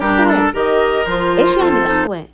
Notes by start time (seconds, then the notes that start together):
0.00 G3 D4 G4 A#4
0.28 A4
0.52 D#3 G4 A#4 D#5
1.05 F3 F4 C5
1.57 F2 A4
1.86 D#4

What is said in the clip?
إخوة. إيش يعني إخوة؟